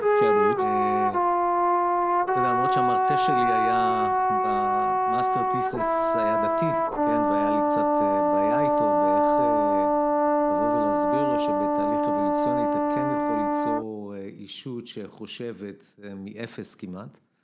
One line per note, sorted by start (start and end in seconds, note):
0.00 0.57 G#4
0.57 1.13 F#4
1.13 2.27 F4
2.27 5.73 F#4
5.76 6.91 E4
6.95 13.83 D4